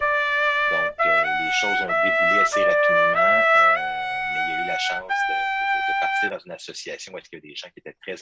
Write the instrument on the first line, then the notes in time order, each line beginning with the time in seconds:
trumpet
0.00 D5
0.98 E5
1.23 F#5
1.88 E5
2.51 D5
3.14 E5
3.76 F#5
5.08 G5